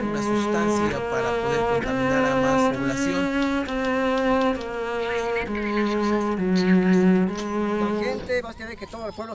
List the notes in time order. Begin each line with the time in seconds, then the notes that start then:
0.00 G#3
0.91 A#3
1.83 C4
2.74 C#4
3.66 C4
4.55 A#3
5.47 G#3
6.37 F#3
7.27 G#3